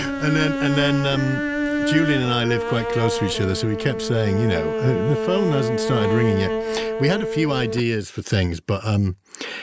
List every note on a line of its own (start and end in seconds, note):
0.00 1.11 C#4
1.14 2.22 D4
2.22 3.33 A#3
3.33 7.78 A3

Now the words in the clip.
and then and then um, Julian and I live quite close to each other, so we kept saying, you know, uh, the phone hasn't started ringing yet. We had a few ideas for things, but um,